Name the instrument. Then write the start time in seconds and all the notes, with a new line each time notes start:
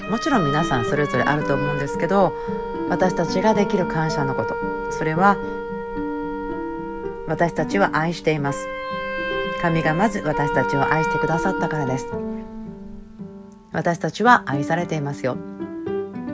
oboe
0.00 D#5
0.95 C#5
1.38 B4
1.85 A#4
8.45 C5
10.32 A#4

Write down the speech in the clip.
もちろん皆さんそれぞれあると思うんですけど私たちができる感謝のこと。それは私たちは愛しています。神がまず私たちを愛してくださったからです。私たちは愛されていますよ。